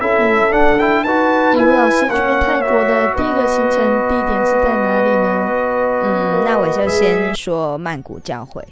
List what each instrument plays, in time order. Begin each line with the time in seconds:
0.00 tuba C#4, trombone E4, horn A4, trumpet E5
0.50 trombone D4, tuba D4, trumpet F#5
0.79 trombone E4, trumpet G5
1.04 tuba D#4, trombone F#4, horn B4, trumpet A5
1.55 trombone E4, tuba E4, trumpet G#5
2.08 tuba A#3, trombone C#4, horn C#5, trumpet F#5
2.61 trombone F#4, trumpet E5
3.13 tuba B3, horn B4, trumpet D#5
6.31 tuba A#3
6.85 tuba G#3, trombone G#4, trumpet E5